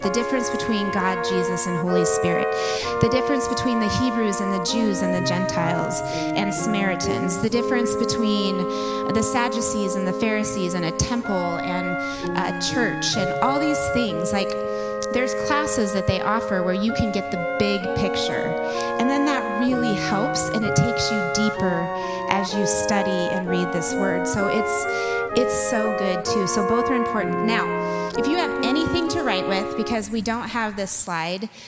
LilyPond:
<<
  \new Staff \with { instrumentName = "trumpet" } { \time 4/4 \tempo 4 = 64 cis''2 dis''4 d''4~ | d''4 dis''4 f''2 | dis''1 | f''4 gis''4 f''4 dis''4~ |
dis''2 f''4 fis''4 | gis''4 fis''4 f''4 ais''4 | gis''4 fis''4 f''4 dis''4 | cis''4 c''4 ais'4 gis'4 | }
  \new Staff \with { instrumentName = "horn" } { \time 4/4 gis'4 ais'4 c''4 ais'4~ | ais'4. gis'2~ gis'8~ | gis'1~ | gis'2 cis''4 c''4~ |
c''2 cis''8 c''8 cis''4~ | cis''4. c''8 cis''2 | c''4 ais'4 gis'8 ais'8 c''4 | ais'4 gis'4 fis'4 f'4 | }
  \new Staff \with { instrumentName = "trombone" } { \time 4/4 f'2 fis'4 f'4~ | f'4 dis'2 cis'4 | c'1 | cis'2 gis'2~ |
gis'2. cis'8 dis'8 | f'4 fis'4 gis'4 fis'8 f'8 | dis'4 cis'8 dis'8 f'8 g'8 gis'8 fis'8 | f'4. dis'8 cis'2 | }
  \new Staff \with { instrumentName = "tuba" } { \time 4/4 cis'4 ais4 a4 ais4~ | ais4 c'8 c8 cis8 dis8 f8 g8 | gis1 | cis'4 f8 dis8 cis4 gis4~ |
gis2 cis'4 ais4~ | ais4 dis4 cis4 fis4 | gis4 ais8 c'8 cis'4 gis4 | ais4 f4 ais8 c'8 cis'4 | }
>>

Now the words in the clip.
the difference between God, Jesus, and Holy Spirit, the difference between the Hebrews and the Jews and the Gentiles and Samaritans, the difference between the Sadducees and the Pharisees and a temple and a church and all these things. Like, there's classes that they offer where you can get the big picture. And then that really helps and it takes you deeper as you study and read this word. So it's it's so good too. So both are important. Now, if you have anything to write with, because we don't have this slide,